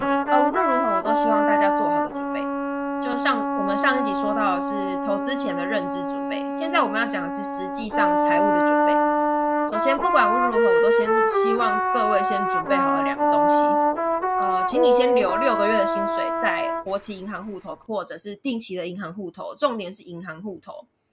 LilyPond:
\new Staff \with { instrumentName = "trombone" } { \time 4/4 \tempo 4 = 114 cis'8 d'8 e'4 d'2 | cis'1~ | cis'1~ | cis'2. d'4~ |
d'2~ d'8 e'8 f'4 | ais'4 a'8 g'8 fis'2 | cis'4 d'4. e'8 fis'4 | b4 e'2. | }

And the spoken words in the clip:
呃，无论如何，我都希望大家做好的准备。就上我们上一集说到的是投资前的认知准备，现在我们要讲的是实际上财务的准备。首先，不管无论如何，我都先希望各位先准备好了两个东西。呃，请你先留六个月的薪水在活期银行户头，或者是定期的银行户头，重点是银行户头。